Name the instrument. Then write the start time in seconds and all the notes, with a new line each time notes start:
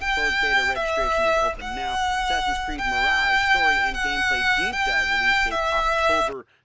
violin
0.00 G5
0.75 E5
1.61 F#5
2.77 G5
3.93 F#5
4.72 G5
5.50 E5